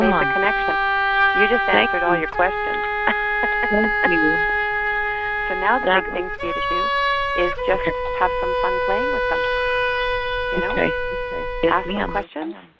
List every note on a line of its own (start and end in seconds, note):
0.00 2.32 G4
2.33 6.38 G#4
6.38 7.55 C#5
7.56 12.23 B4